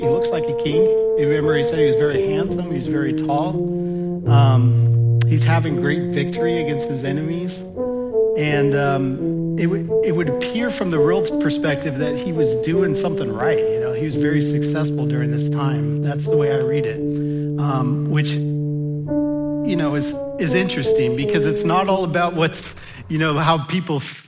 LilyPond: \new Staff \with { instrumentName = "tuba" } { \time 4/4 \tempo 4 = 85 ais4 a4 ais8 a8 g8 f8 | dis4 f4 ais,2 | f4 ais4 fis4 b8 a8 | gis8 fis8 e4 a8 b8 cis'8 a8 |
d'8 cis'8 b8 a8 g4 a4 | d2. a4 | d2. d'4~ | d'8 cis'8 b8 a8 gis4 fis4 | }